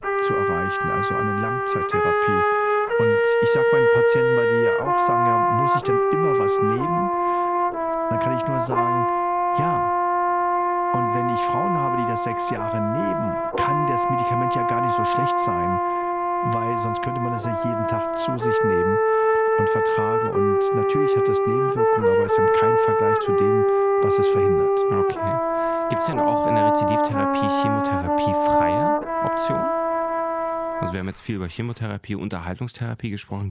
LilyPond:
\new Staff \with { instrumentName = "trombone" } { \time 4/4 \tempo 4 = 62 g'2 gis'4 ais'4~ | ais'4 f'4 g'4 f'4 | e'4 f'2.~ | f'4 e'4 f'2~ |
f'2 e'4 a'4~ | a'4 g'4. a'16 ais'16 a'4 | g'2 e'4 d'4 | cis'4 d'4 e'2 | }